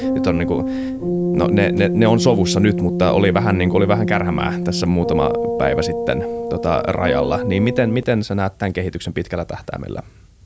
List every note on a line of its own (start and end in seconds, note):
0.00 1.00 C4
1.01 5.01 F3
5.01 7.01 A#3
7.01 8.01 B3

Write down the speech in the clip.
nyt on niin kuin, no ne, ne, ne, on sovussa nyt, mutta oli vähän, niin kuin, oli vähän kärhämää tässä muutama päivä sitten tota, rajalla, niin miten, miten sä näet tämän kehityksen pitkällä tähtäimellä?